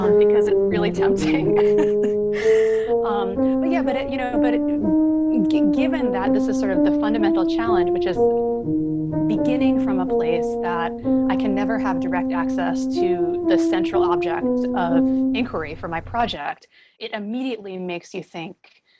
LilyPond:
\new Staff \with { instrumentName = "tuba" } { \time 4/4 \tempo 4 = 125 gis4 g8 f8 g8 dis8 gis4~ | gis4 a4 ais4 c'4 | cis'4 d'4 dis'4. d'8 | c'8 b8 c'4 d'4 e'4 |
f'4 ais4 dis4 dis'8 d'8 | c'4 ais2 c'4~ | c'2. f'4 | e'4 f'4 b4 c'4 | }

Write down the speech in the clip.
um, because it's really tempting. um, but yeah, but it, you know, but it, g- given that this is sort of the fundamental challenge, which is beginning from a place that I can never have direct access to the central object of inquiry for my project, it immediately makes you think,